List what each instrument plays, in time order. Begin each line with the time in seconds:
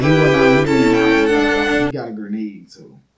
0.00 cello E4, viola G4, violin B4 G5
0.64 cello C#4, viola E4, violin A4 A5
0.94 violin G5
1.25 cello D4, viola D4, violin F#5